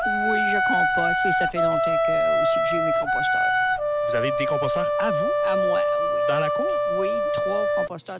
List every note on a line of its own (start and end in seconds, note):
0.00 1.50 F#5
1.54 3.04 E5
3.04 3.77 F#5
3.77 7.88 D5